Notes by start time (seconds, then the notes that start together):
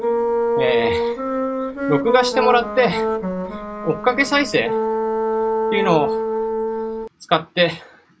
0.00 A#3
1.15 C4
1.75 C#4
2.05 B3
2.31 A3
2.60 G#3
2.90 A3
3.21 F#3
3.48 G#3
4.63 A3